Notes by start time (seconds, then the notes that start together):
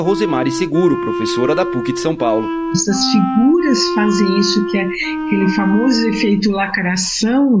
0.00 E4
0.70 F4
2.14 E4
2.85 C4
3.55 F4
4.99 D#4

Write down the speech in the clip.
Rosemary Seguro, professora da PUC de São Paulo. Essas figuras fazem isso, que é aquele famoso efeito lacração